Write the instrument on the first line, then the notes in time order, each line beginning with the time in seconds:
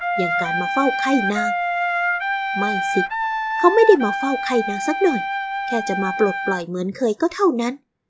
trumpet
0.00 F5
0.44 G5
1.34 F5
2.20 G5
3.10 A5
3.99 G5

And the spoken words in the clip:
อย่างการมาเฝ้าไข่นางไม่สิเขาไม่ได้มาเฝ้าไข่นางสักหน่อยแค่จะมาปลดปล่อยเหมือนเคยก็เท่านั้น